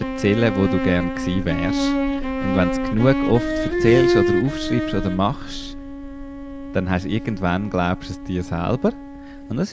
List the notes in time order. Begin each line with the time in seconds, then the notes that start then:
0.00 C4
1.47 C#4
2.22 C4
2.98 C#4
3.33 D#4
3.70 F4
4.45 D#4
5.20 C#4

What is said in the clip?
erzählen, wo du gerne gewesen wärst. Und wenn du es genug oft erzählst oder aufschreibst oder machst, dann hast du irgendwann glaubst du es dir selber. Und das